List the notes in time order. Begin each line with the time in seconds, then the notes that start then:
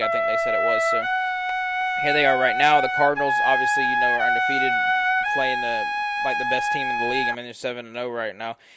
0.00 E5
1.02 F#5
3.14 G#5
4.19 F#5
5.23 G#5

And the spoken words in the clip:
I think they said it was. So here they are right now. The Cardinals, obviously, you know, are undefeated, playing the like the best team in the league. I mean, they're seven and zero oh right now,